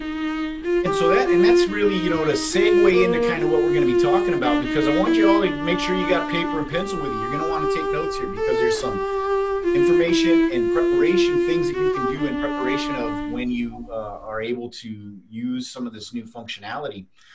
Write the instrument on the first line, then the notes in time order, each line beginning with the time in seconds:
viola
0.00 D#4
0.64 F4
0.85 G4
1.25 F4
1.67 D#4
2.52 F4
2.93 A#3
3.37 F4
4.42 D4
4.64 D#4
5.05 E4
5.42 D4
6.71 G4
8.36 A4
8.81 G4
9.63 F4
10.09 E4
10.50 F4
11.74 F#4
11.94 G4
12.17 D4